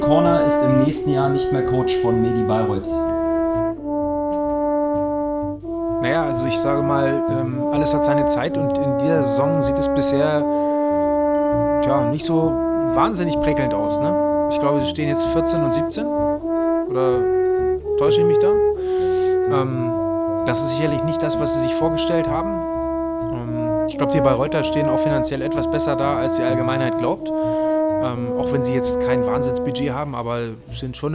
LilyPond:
\new Staff \with { instrumentName = "horn" } { \time 4/4 \tempo 4 = 64 d'4 fis'2 e'4 | d'2 e'2 | d'4 cis'2 d'4~ | d'4 e'4 d'2 |
e'4 d'8 e'8 fis'4 gis'4 | fis'4 e'2.~ | e'4 dis'8 cis'8 dis'4 e'4~ | e'4 dis'4 b2 | }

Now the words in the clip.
Korner ist im nächsten Jahr nicht mehr Coach von Medi Bayreuth. Naja, also ich sage mal, ähm, alles hat seine Zeit und in dieser Saison sieht es bisher tja, nicht so wahnsinnig prickelnd aus. Ne? Ich glaube, sie stehen jetzt 14 und 17. Oder täusche ich mich da? Ähm, das ist sicherlich nicht das, was sie sich vorgestellt haben. Ähm, ich glaube, die Bayreuther stehen auch finanziell etwas besser da, als die Allgemeinheit glaubt. Ähm, auch wenn sie jetzt kein Wahnsinnsbudget haben, aber sind schon